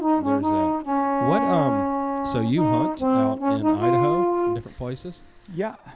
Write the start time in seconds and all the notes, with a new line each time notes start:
0.00 D#4
0.21 C#4
0.40 D#4
0.82 C#4
2.53 D#4
2.97 C4
3.37 C#4
3.60 D#4
3.77 F4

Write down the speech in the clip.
there's that. What um? So you hunt out in Idaho in different places. Yeah.